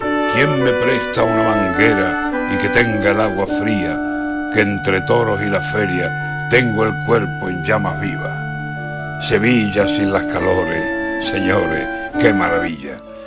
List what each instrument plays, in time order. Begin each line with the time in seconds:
0.00 tuba D4, viola F#4, trumpet A4, clarinet D5
0.30 tuba C#4
0.58 tuba B3, trumpet B4
1.14 tuba C#4, viola E4, trumpet A4, clarinet E5
1.73 viola D4, tuba D4, clarinet F#5
2.31 tuba B3, trumpet B4, clarinet G5
2.87 tuba C#4, viola E4, trumpet A4
3.46 viola D4, tuba D4, clarinet F#5
4.61 tuba D3
9.79 tuba D4
10.37 tuba C#4, viola E4, clarinet A5
11.24 clarinet G5
12.11 viola D4, tuba D4, clarinet F#5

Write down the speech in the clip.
¿quién me presta una manguera y que tenga el agua fría, que entre toros y la feria tengo el cuerpo en llamas vivas? Sevilla sin las calores, señores, qué maravilla.